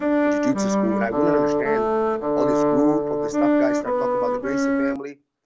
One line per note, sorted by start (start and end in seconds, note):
0.00 0.54 D4
0.54 1.09 G3
1.10 1.64 D3
1.64 2.19 A3
2.20 3.30 D3
3.32 3.84 D4
3.84 4.39 B3
4.42 4.96 C#4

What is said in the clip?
jiu-jitsu school, and I wouldn't understand all this group of the stuff guys start talking about the Gracie family,